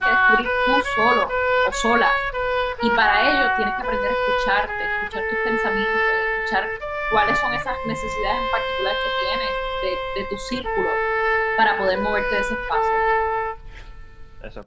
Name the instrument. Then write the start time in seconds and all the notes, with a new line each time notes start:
oboe
0.00 F#4
0.44 B4
0.83 C#5
1.28 B4
1.70 C#5
2.32 B4
2.78 A#4
2.99 F#4
3.83 B4
4.67 G#4
5.12 A4
6.80 D5
7.65 C5
10.64 A4
11.93 B4
12.72 A4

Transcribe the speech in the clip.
que descubrir tú solo o sola. Y para ello tienes que aprender a escucharte, escuchar tus pensamientos, escuchar cuáles son esas necesidades en particular que tienes de, tu círculo para poder moverte de ese espacio. Eso es